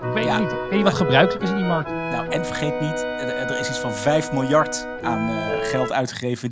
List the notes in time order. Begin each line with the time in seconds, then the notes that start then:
0.00 B2 D#4 F#4 B4
0.49 B3
0.69 A3 C#4
0.92 G#3 B3 B4 E5
1.38 F#3 C#4 A#4 F#5
1.61 D#4
1.83 E3 E4 B4 G#5
2.26 B3 D#4 F#5
5.01 E3 E4 G5
5.45 A3 C#5
5.73 E5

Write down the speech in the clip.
Ik weet Ja. het niet. Ik weet niet wat gebruikelijk is in die markt. Nou, en vergeet niet, er is iets van 5 miljard aan eh, geld uitgegeven in